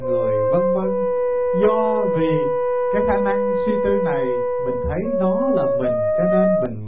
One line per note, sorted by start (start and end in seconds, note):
0.00 0.81 C5
0.81 4.97 B4
5.02 5.82 C#5
5.82 6.65 D#5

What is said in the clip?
người, vân vân. Do vì cái khả năng suy tư này, mình thấy nó là mình, cho nên mình